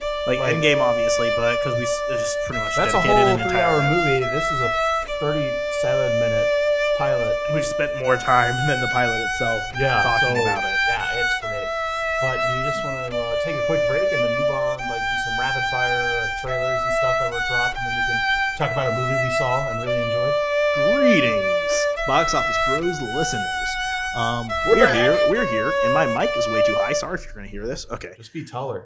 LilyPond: \new Staff \with { instrumentName = "violin" } { \time 4/4 \tempo 4 = 71 d''2. e''4 | f''4 e''4 d''2~ | d''4. fis''2 g''8~ | g''16 a''16 g''8 fis''8 e''2 d''8~ |
d''4. g''2 e''8~ | e''8 fis''8 g''4 e''4. d''8~ | d''2 e''4 fis''4~ | fis''4 e''8 d''8 cis''4 d''4 | }